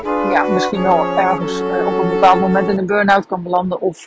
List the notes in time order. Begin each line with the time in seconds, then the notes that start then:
0.00 D4 F4 G#4 B4
0.36 F#4
0.72 F3 C#4 G#4 C#5
1.40 F#3 F#4 A4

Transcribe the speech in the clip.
ja, misschien wel ergens uh, op een bepaald moment in een burn-out kan belanden of